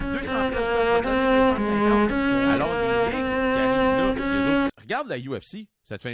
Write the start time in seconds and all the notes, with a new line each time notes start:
0.00 C#4
0.26 C4
0.52 A#3
1.03 C4
1.57 G#3
2.09 C#4
2.60 A#3
3.12 C4
4.17 C#4